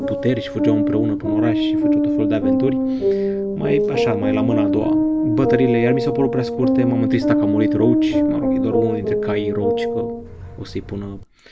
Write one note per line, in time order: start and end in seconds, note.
0.00 0.57 C#4
0.57 1.17 D4
1.23 1.81 D#4
1.81 2.41 D4
2.41 3.00 C4
3.00 3.60 G3
3.62 3.92 G#3
3.94 4.21 A#3
4.21 4.49 C4
4.49 4.79 D4
4.81 5.41 D#4
5.42 6.61 A#3
6.61 7.21 C4
7.21 7.79 D4
7.79 8.09 D#4
8.12 8.41 D4
8.41 8.71 C4
8.71 9.01 A#3
9.03 9.60 G#3
9.60 10.20 A#3